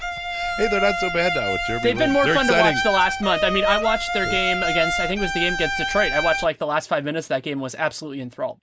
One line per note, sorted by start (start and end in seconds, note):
0.00 1.94 F5
1.96 3.22 G5
3.22 3.84 D#5
3.84 5.13 F5
5.16 6.45 G5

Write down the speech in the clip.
Hey, they're not so bad now with Jeremy. They've been more They're fun to watch the last month. I mean, I watched their game against, I think it was the game against Detroit. I watched like the last five minutes of that game was absolutely enthralled.